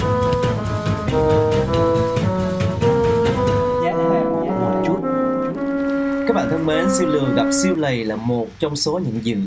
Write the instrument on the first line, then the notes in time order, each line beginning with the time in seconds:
bassoon
0.00 B3
0.56 G#3
1.10 D#3
1.65 E3
2.21 F#3
2.80 A#3
3.34 B3
3.89 E3
4.47 F#3
5.01 C4
5.53 C#4
6.70 C4
7.21 C#4